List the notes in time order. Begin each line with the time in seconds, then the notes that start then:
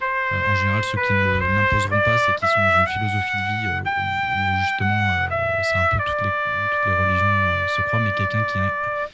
0.00 C5
0.96 B4
1.40 C5
1.90 D5
2.41 E5
2.86 F#5
3.84 G5
4.80 F#5
5.30 E5
5.98 D5